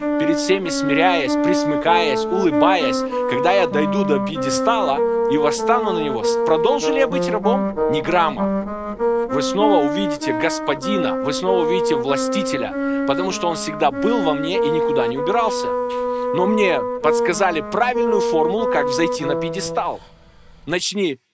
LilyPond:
\new Staff \with { instrumentName = "bassoon" } { \time 4/4 \tempo 4 = 97 d'4 cis'4 d'4 a4 | d'8 c'8 b4 g4 c'4 | ais4 a4 ais4 dis8 f8 | g8 dis8 gis8 g8 gis8 ais8 c'8 d'8~ |
d'8 dis'4 c'4 ais4 c'8~ | c'8 cis'4 gis4 cis'4 ais8~ | ais8 b2. ais8 | gis4 ais4 b4 e4 | }